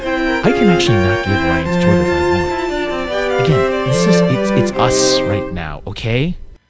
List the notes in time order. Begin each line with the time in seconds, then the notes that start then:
0.00 C4 E4 C5 G5
0.26 A#4
0.43 C#4 F4 G#4 F5
0.65 C4
0.85 A#3 C#5 G5
1.25 C4 E4 C5
1.65 F3 F4 A5
2.06 F4
2.49 E4
2.68 D4 D5
2.90 C4
3.08 B3 G4 G5
3.29 F5
3.48 C4 C5 E5
3.71 D5
3.89 F3 A4
4.30 G3 G4 B4
4.53 F4
4.69 C3 D#4 G4 C5